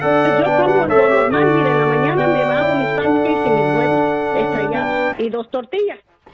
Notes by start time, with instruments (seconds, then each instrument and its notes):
0.00 tuba D4, trombone A4, horn D5, trumpet F#5
0.23 tuba C#4
0.43 tuba B3, trombone D4, trumpet G5
0.65 tuba G3, horn B4, trumpet F#5
0.86 tuba A3, trombone A4, horn C#5, trumpet E5
1.09 trombone G4
1.29 tuba D3, trombone F#4, horn A4, trumpet D5
2.16 tuba B3, horn D5, trumpet G5
2.57 tuba C#4, trombone E4
2.79 horn A4
3.00 trombone D4, tuba D4, trumpet F#5
3.45 tuba D3
3.88 tuba D4
4.31 tuba C#4
4.72 tuba B3, horn B4, trumpet G5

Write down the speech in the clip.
Pues yo como lo normal, mire, en la mañana me hago mis pancakes y mis huevos estrellados y dos tortillas.